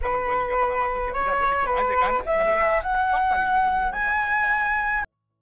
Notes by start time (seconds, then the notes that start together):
0.01 B4
1.13 C#5
1.66 B4
2.25 E5
2.82 F#5
3.92 G#5